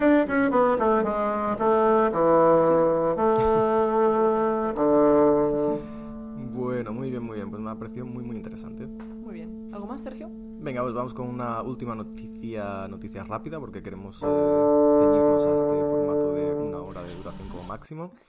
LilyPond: \new Staff \with { instrumentName = "bassoon" } { \time 4/4 \tempo 4 = 114 d'8 cis'8 b8 a8 gis4 a4 | e2 a2~ | a4 d2 a4~ | a1~ |
a1~ | a1~ | a2. d4~ | d1 | }